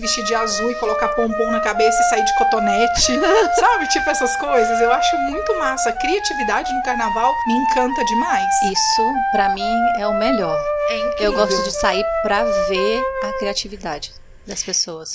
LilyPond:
\new Staff \with { instrumentName = "flute" } { \time 4/4 \tempo 4 = 141 dis''2 d''4 dis''4 | f''4 g''4 f''4 dis''4 | f''8 g''2 f''4.~ | f''8 dis''4 f''8 fis''8 gis''4 fis''8 |
gis''8 ais''4 a''4 ais''4 g''8~ | g''8 a''4 g''4 f''4 e''8~ | e''8 d''2 c''4 d''8 | e''4 d''4 c''2 | }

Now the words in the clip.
vestir de azul e colocar pompom na cabeça e sair de cotonete, sabe? Tipo essas coisas. Eu acho muito massa. A criatividade no carnaval me encanta demais. Isso, pra mim, é o melhor. É incrível. Eu gosto de sair pra ver a criatividade das pessoas.